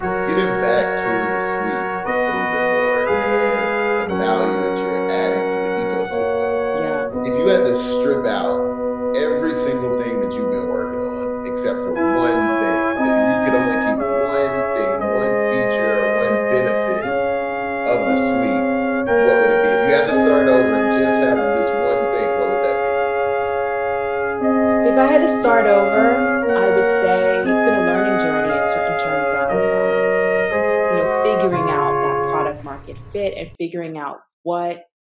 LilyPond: <<
  \new Staff \with { instrumentName = "trumpet" } { \time 4/4 \tempo 4 = 59 cis''2 dis''4 f''4 | fis''2. dis''4~ | dis''2.~ dis''8. gis''16~ | gis''4.~ gis''16 e''4 dis''4~ dis''16~ |
dis''8. f''2 g''4 gis''16~ | gis''4 f''2. | dis''4 f''4 fis''4 gis''8 fis''8 | f''4 dis''2 cis''4 | }
  \new Staff \with { instrumentName = "horn" } { \time 4/4 ais'2 b'2 | ais'2 cis''4 b'4~ | b'1~ | b'16 cis''8 dis''4 cis''4 c''4~ c''16~ |
c''8. cis''2. dis''16~ | dis''4 cis''2. | dis''4 cis''2 dis''4~ | dis''8 cis''4. c''4 gis'4 | }
  \new Staff \with { instrumentName = "trombone" } { \time 4/4 fis'2. gis'4 | cis'2 fis'2~ | fis'2.~ fis'8. e'16~ | e'8. dis'4 gis'2~ gis'16~ |
gis'2~ gis'8. ais'4 gis'16~ | gis'1~ | gis'2 ais'4 gis'4~ | gis'4 ais'4 gis'8 fis'8 f'4 | }
  \new Staff \with { instrumentName = "tuba" } { \time 4/4 fis2 b4 gis4 | fis2 ais4 b4~ | b2.~ b8. e'16~ | e'8. c'4 cis'4 gis4~ gis16~ |
gis8. cis'4 c'4 ais4 c'16~ | c'4 cis'2. | c'4 cis'8 c'8 ais4 c'4 | cis'4 fis4 gis4 cis4 | }
>>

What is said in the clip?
Getting back to the suites a little bit more and the value that you're adding to the ecosystem yeah. if you had to strip out every single thing that you've been working on except for one thing. If you could only keep one thing, one feature, or one benefit of the suites, what would it be? If you had to start over and just have this one thing, what would that be? If I had to start over, I would say it's been a learning journey in, terms of, um, you know, figuring out that product market fit and figuring out what